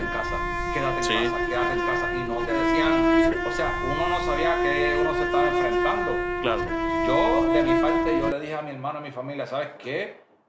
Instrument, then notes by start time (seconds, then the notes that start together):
cello
0.00 F4
2.48 E4
3.33 F4
6.67 E4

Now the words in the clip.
en casa, quédate en casa, quédate en casa. Y no te decían, o sea, uno no sabía que uno se estaba enfrentando. Claro. Yo, de mi parte, yo le dije a mi hermano, a mi familia, ¿sabes qué?